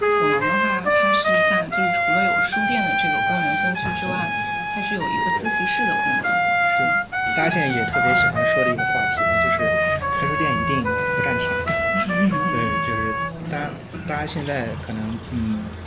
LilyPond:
\new Staff \with { instrumentName = "trumpet" } { \time 4/4 \tempo 4 = 144 gis'4 c''4 d''4 dis''4 | f''2 g''2~ | g''4 gis''2. | ais''4 gis''2 f''4~ |
f''4 fis''4 gis''8 fis''8 f''4 | dis''4 fis''4 e''4 dis''4 | cis''2 b'2 | e''4 d''8 cis''2~ cis''8 | }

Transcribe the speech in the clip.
拱廊的话，它是在就是除了有书店的这个公园分区之外，它是有一个自习室的功能。是，大家现在也特别喜欢说的一个话题了，就是开书店一定不赚钱。对，就是大家大家现在可能嗯，